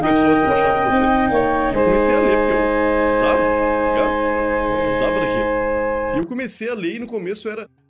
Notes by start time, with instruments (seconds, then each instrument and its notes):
0.00 tuba D#4, viola A#4, saxophone D#5, flute G5
0.45 tuba C#4
0.89 tuba C4, viola D#4
1.29 tuba A#3, saxophone C#5
1.72 tuba G#3, saxophone C5, flute G#5